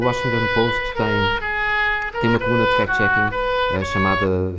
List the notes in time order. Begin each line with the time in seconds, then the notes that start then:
0.00 B4
0.95 A#4
1.40 G#4
2.13 A#4
2.40 B4
2.86 F#4
3.31 B4
3.81 C#5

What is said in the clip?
Washington Post tem, tem uma coluna de fact-checking uh, chamada,